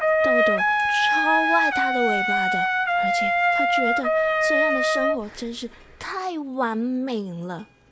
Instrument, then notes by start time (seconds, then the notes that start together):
trumpet
0.00 D#5
0.58 G#5
1.71 F#5
2.86 F5
4.03 D#5